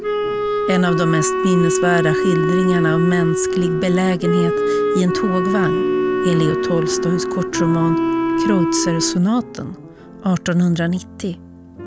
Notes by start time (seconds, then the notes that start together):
0.00 G#4
0.83 F#4
4.19 G#4
5.04 F#4
7.51 E4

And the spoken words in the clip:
En av de mest minnesvärda skildringarna av mänsklig belägenhet i en tågvagn är Leo Tolstojs kortroman Kreutzer-sonaten 1890